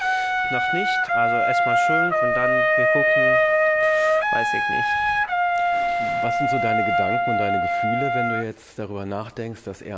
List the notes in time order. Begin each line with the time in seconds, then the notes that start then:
0.00 F#5
1.07 F5
2.10 D#5
4.21 G#5
5.28 F5